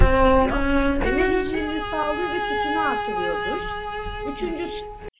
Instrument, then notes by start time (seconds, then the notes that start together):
cello
0.00 C4
0.50 C#4
1.04 F#4
1.54 G#4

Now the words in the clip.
evet. arınıyor. Meme hijyenini sağlıyor ve sütünü artırıyor duş. Üçüncüsü evet.